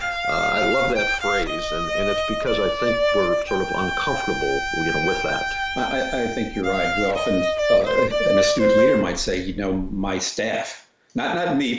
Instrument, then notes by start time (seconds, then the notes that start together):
violin
0.00 F5
0.95 G5
1.20 F5
1.46 D#5
2.46 D5
3.46 G5
6.63 F5
7.15 D#5
7.58 D5
7.85 C5
8.10 D5
8.58 C5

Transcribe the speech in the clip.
Uh, I love that phrase, and, and it's because I think we're sort of uncomfortable, you know, with that. I, I think you're right. We often, uh, an astute leader might say, you know, my staff, not not me